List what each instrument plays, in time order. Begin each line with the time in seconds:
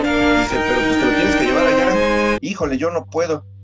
0.00 cello A#3, viola D4, violin A#4 F5
0.49 viola D#4, cello D#4, violin G5
0.98 cello D4
1.44 cello C4, violin C5
1.91 cello G#3, violin G#5